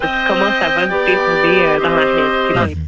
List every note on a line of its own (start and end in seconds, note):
0.00 0.90 C4
0.00 0.88 C5
0.00 0.89 D#5
0.00 1.78 G5
0.89 1.78 B3
0.89 2.66 G4
0.89 1.78 D5
1.78 2.66 C4
1.78 2.66 C5
1.78 2.66 D#5